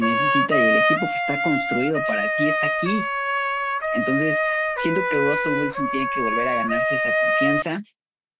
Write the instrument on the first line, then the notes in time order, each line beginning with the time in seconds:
trumpet
0.00 C#5
0.50 D#5
0.97 F5
1.94 D#5
2.85 C#5
3.81 D#5
4.76 B4
5.74 C#5
6.68 D#5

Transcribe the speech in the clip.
necesita y el equipo que está construido para ti está aquí. Entonces, siento que Russell Wilson tiene que volver a ganarse esa confianza.